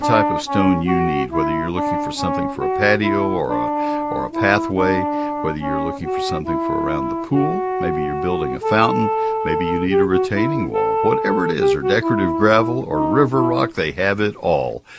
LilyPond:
\new Staff \with { instrumentName = "saxophone" } { \time 4/4 \tempo 4 = 140 d'4 cis'4 fis'4 e'4 | d'4 cis'4 fis'4 e'4 | d'2 e'4 d'4~ | d'4 cis'4 fis'4 e'4~ |
e'4 fis'2. | a'2. g'8 fis'8 | e'4 a'2 g'8 fis'8 | e'2 dis'4 e'4 | }